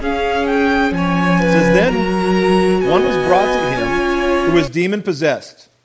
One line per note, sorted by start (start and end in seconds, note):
0.00 0.91 C#4
0.00 1.87 C#4
0.00 0.94 G#4
0.00 0.46 F5
0.46 0.93 G5
0.91 1.85 F3
0.91 1.40 C#5
0.91 1.86 G#5
1.40 1.86 B4
1.86 2.82 F#3
1.86 3.75 F#4
1.86 2.79 A#4
1.86 2.80 A#5
2.80 3.75 B3
2.80 3.76 D#5
2.80 4.68 G#5
3.75 4.68 C#4
3.75 4.68 F4
3.75 4.68 C#5